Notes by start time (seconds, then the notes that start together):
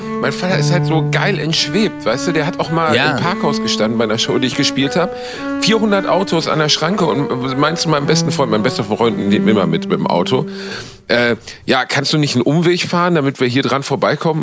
0.00 A3
0.49 D3
1.57 D4
2.10 C#4
2.65 B3
3.23 A3
4.25 D4
4.52 C#4
4.80 B3
5.36 C#4
5.87 D4
6.39 G#3
6.95 A#3
7.48 B3
8.03 E3
8.53 F#3
9.08 G3